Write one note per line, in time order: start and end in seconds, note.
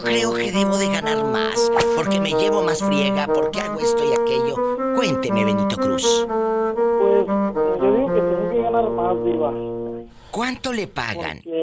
0.00 0.50 A#2
0.52 1.00 G3
1.00 1.50 A3
1.53 2.03 A#3
2.04 2.28 G3
2.28 2.78 D#3
2.79 3.25 G3
3.25 3.50 D#3
3.52 3.77 G#3
3.79 4.54 A#3
4.54 4.77 B3
4.77 5.27 C4
5.27 5.76 G3
5.76 6.01 C4
6.01 6.26 A#3
6.27 6.75 A3
6.75 7.25 A#3
7.26 7.51 G3
7.54 7.77 D#3
7.77 8.02 C3
8.06 8.55 F3
8.55 10.05 A#2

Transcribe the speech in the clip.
creo que debo de ganar más porque me llevo más friega, porque hago esto y aquello. Cuénteme, Benito Cruz. Pues yo digo que tengo que ganar más, Diva. ¿Cuánto le pagan